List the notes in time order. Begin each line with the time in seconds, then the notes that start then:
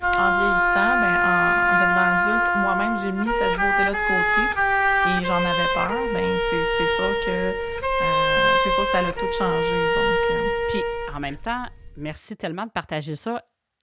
0.00 F4
3.25 A#4
3.57 G4
3.92 G#4
4.55 G4
5.23 C5
5.89 A#4
7.82 C5
9.16 A#4